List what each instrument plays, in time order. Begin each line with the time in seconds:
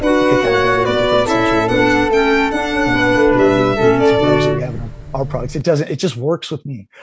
0.00 tuba D4, clarinet F#4, flute B4, violin F#5
0.43 tuba A#3, flute C#5
0.84 tuba B3, flute B4, violin D5
1.25 tuba C#4, clarinet E4, flute A4, violin E5
1.68 tuba B3, clarinet D4, violin F#5
2.09 tuba A3, clarinet C#4, violin G5
2.51 tuba D4, clarinet D4, violin F#5
2.72 tuba C#4
2.93 tuba B3, flute B4
3.14 tuba A3
3.36 tuba G3, violin E5
3.75 tuba A3, clarinet C#4, flute A4
3.99 violin D5
4.18 tuba D3, clarinet F#4